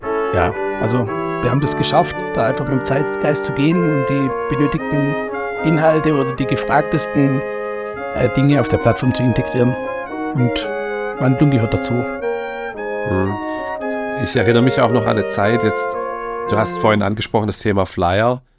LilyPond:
<<
  \new Staff \with { instrumentName = "trumpet" } { \time 4/4 \tempo 4 = 113 a'4 b'4 cis''4 d''4~ | d''4 ais'2 c''4 | cis''4 dis''4 f''4 cis''4 | dis''2. f''4 |
fis''4 gis''2 fis''8 f''8 | fis''4 f''2 g''4 | gis''4 ais''4 gis''4 fis''8 f''8 | dis''4 f''4 cis''4 c''4 | }
  \new Staff \with { instrumentName = "horn" } { \time 4/4 e'8 fis'8 g'2 fis'4 | a'4 g'2 c''4 | ais'4 gis'2 ais'4 | c''2. cis''8 c''8 |
ais'4 dis''8 cis''8 c''4 ais'8 cis''8~ | cis''8 c''8 cis''2. | c''4 dis''2 cis''4~ | cis''4 c''4. ais'4 a'8 | }
  \new Staff \with { instrumentName = "trombone" } { \time 4/4 cis'4 d'4 e'4 a4 | d'2. f'4~ | f'4 dis'4 cis'8 dis'8 f'8 g'8 | gis'1 |
fis'8 f'8 dis'4. f'8 fis'8 ais'8 | gis'2. ais'4 | dis'4 fis'4 gis'4 ais'4~ | ais'4 f'2. | }
  \new Staff \with { instrumentName = "tuba" } { \time 4/4 a4 g8 fis8 e4 d4 | fis4 g2 a4 | ais4 c'4 cis'8 c'8 ais4 | gis2. cis'4 |
dis'8 cis'8 c'8 ais8 c'8 cis'8 dis'4 | gis4 cis'4 c'4 ais4 | gis4 dis'8 cis'8 c'4 ais8 gis8 | g4 a4 ais4 f4 | }
>>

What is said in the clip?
ja, also wir haben das geschafft, da einfach mit dem Zeitgeist zu gehen und die benötigten Inhalte oder die gefragtesten äh, Dinge auf der Plattform zu integrieren. Und Wandlung gehört dazu. Hm. Ich erinnere mich auch noch an eine Zeit, jetzt, du hast vorhin angesprochen, das Thema Flyer.